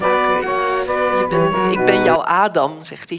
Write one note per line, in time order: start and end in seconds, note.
0.00 0.42 B3
0.00 1.31 F#4
0.00 0.44 B4
0.00 0.41 D5
0.41 0.86 A#3
0.41 0.85 C#5
0.41 0.84 F#5
0.85 1.29 B3
0.85 1.50 B4
0.85 1.30 D5
1.30 1.52 E3
1.30 1.53 G4
1.30 1.74 C#5
1.51 1.76 F#3
1.51 1.75 F#4
1.51 1.72 A#4
1.72 2.16 B2
1.72 2.16 D#4
1.72 2.16 F#4
1.72 2.16 B4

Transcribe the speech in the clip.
maker, je bent, ik ben jouw Adam, zegt hij.